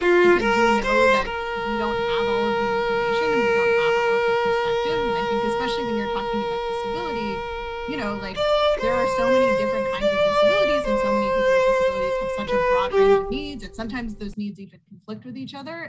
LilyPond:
\new Staff \with { instrumentName = "violin" } { \time 4/4 \tempo 4 = 144 f'4 ais'4 c''4 ais'4~ | ais'1~ | ais'1~ | ais'1~ |
ais'1 | d''4 c''2. | d''2 c''2~ | c''2 b'4 g'4 | }